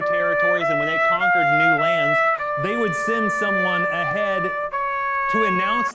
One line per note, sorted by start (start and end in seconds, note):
0.00 0.59 D5
0.59 1.18 E5
1.20 1.78 F5
1.78 2.37 E5
2.39 4.71 D5
4.71 5.89 C#5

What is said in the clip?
territories and when they conquered new lands, they would send someone ahead to announce